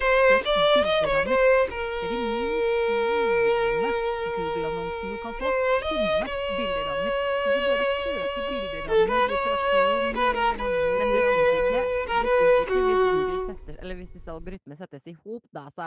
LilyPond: \new Staff \with { instrumentName = "violin" } { \time 4/4 \tempo 4 = 142 c''4 d''4 dis''8 cis''8 c''4 | ais'1~ | ais'1~ | ais'8. c''4 dis''4 cis''4~ cis''16~ |
cis''1~ | cis''4 a'8 b'8 cis''2 | b'8 ais'8 b'2.~ | b'8 ais'8 b'4 fis'2 | }